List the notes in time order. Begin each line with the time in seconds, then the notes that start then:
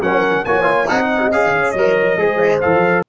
0.00 F#3 C#4 A#4 F#5
0.44 A#3 F#4 C#5 G#5
0.63 F4
0.88 C4 D#4 D#5 F#5
1.31 C#4 G#4 F5
1.54 C#5
1.71 F#3 D#5
1.78 A#4
2.16 G#3 G#4 C5
2.60 F3 A4 F5